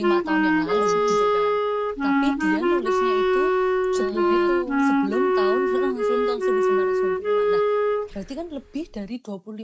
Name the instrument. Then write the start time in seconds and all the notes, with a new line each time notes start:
clarinet
0.00 F4
0.24 D#4
0.65 G#4
1.96 C#4
2.36 D#4
2.59 F4
2.82 F#4
4.12 F4
4.65 C#4
5.08 F#4
5.94 G#4
6.37 F#4
7.21 G#4